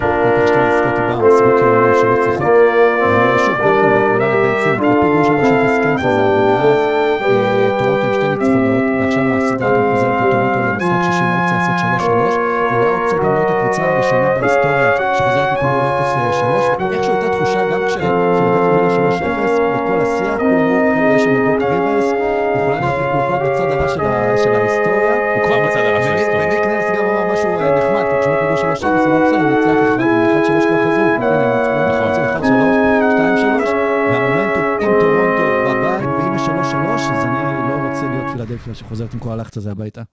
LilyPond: <<
  \new Staff \with { instrumentName = "trumpet" } { \time 4/4 \tempo 4 = 50 ais'4 c''4 d''4. e''8 | f''4 g''2 e''4 | f''4 gis''4 cis''4 dis''4 | f''8 fis''8 gis''4 fis''4 f''4~ |
f''4 dis''4 f''2 | dis''2. e''4 | fis''4 gis''4 fis''4 gis''8 fis''8 | e''4 dis''4 cis''2 | }
  \new Staff \with { instrumentName = "horn" } { \time 4/4 f'2. ais'4 | a'4 g'8 a'8 b'4 c''4~ | c''2~ c''8 ais'4 c''8 | cis''4. b'8 ais'4 a'4 |
ais'4. gis'4. cis''4 | c''2. cis''4 | b'8 a'8 gis'4 cis''4 gis'4~ | gis'4. fis'8 e'2 | }
  \new Staff \with { instrumentName = "trombone" } { \time 4/4 d'4 c'4 ais8 c'8 d'8 g'8 | f'8 e'8 d'4 g'2 | c'4 f'2 fis'4 | gis'8 fis'8 f'4 fis'4 c'4 |
cis'4 dis'4 cis'8 dis'8 f'8 g'8 | gis'1 | fis'4 e'2 dis'4 | cis'4 c'4 cis'2 | }
  \new Staff \with { instrumentName = "tuba" } { \time 4/4 ais4 a4 ais4 g4 | d'8 c'8 b8 a8 g4 c'4 | gis8 g8 f4 ais4 fis4 | cis'4 cis4 fis4 f4 |
ais4 c'4 cis'4 cis4 | gis2. cis'4 | dis'4 e'4 ais4 c'4 | cis'4 gis4 cis2 | }
>>